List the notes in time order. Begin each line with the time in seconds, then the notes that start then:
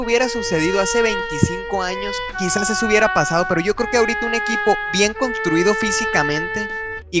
0.02 A#4
1.86 B4
2.32 F#4
3.77 G#4
5.14 A4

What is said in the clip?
hubiera sucedido hace 25 años, quizás eso hubiera pasado, pero yo creo que ahorita un equipo bien construido físicamente y